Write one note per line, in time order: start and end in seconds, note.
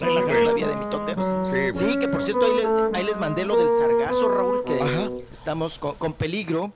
0.00 0.29 B3
0.30 0.59 A#3
0.59 1.15 G#3
1.15 1.73 F#3
1.73 2.31 C#4
2.31 2.60 B3
2.61 2.90 A3
2.90 3.48 G#3
3.50 4.06 A#3
4.06 4.63 B3
4.63 5.21 B2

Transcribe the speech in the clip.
Relajadito. Todavía de mitoteros. Sí, bueno, Sí, que por cierto, ahí les, ahí les mandé lo del sargazo, Raúl, que estamos con, con peligro.